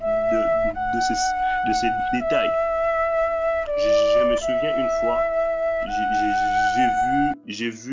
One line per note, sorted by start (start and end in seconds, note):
0.00 0.73 E5
0.73 2.19 F#5
2.19 3.66 E5
3.66 4.39 D5
4.40 5.86 E5
5.86 7.32 F#5